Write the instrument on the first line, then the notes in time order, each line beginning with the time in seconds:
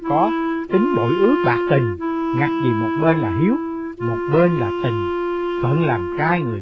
clarinet
0.00 E4
0.68 F4
1.97 E4
3.97 F4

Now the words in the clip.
có tính bội ước bạc tình, ngặt gì một bên là hiếu, một bên là tình, phận làm trai người